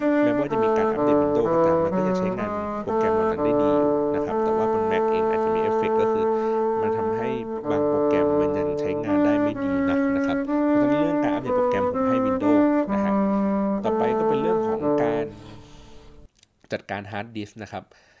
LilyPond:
\new Staff \with { instrumentName = "bassoon" } { \time 4/4 \tempo 4 = 126 d'4 a4 d4 e4 | fis4 gis4 a4 d4~ | d4 a2.~ | a1 |
d2. d'4 | cis'2 d'2 | b4 c'4 d'4 g4~ | g4 a2 d4 | }